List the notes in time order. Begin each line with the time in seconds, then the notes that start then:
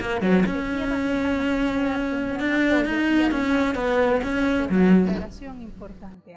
0.00 A#3
0.21 F#3
0.46 C#4
2.39 D4
2.85 D#4
3.31 C#4
3.75 B3
4.23 C#4
4.69 F#3